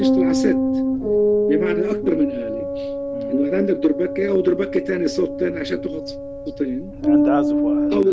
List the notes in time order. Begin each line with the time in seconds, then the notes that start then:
0.00 C4
1.02 G#3
2.02 C#4
7.03 D4